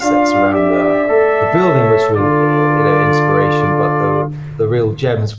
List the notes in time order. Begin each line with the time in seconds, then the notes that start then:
0.00 D4 F4 D5 F5
0.51 G4 E5
1.08 A3 A4
1.60 C#5
2.14 D3 F4 A4 D5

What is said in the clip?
sets around the the building, which were you know inspiration, but the the real gems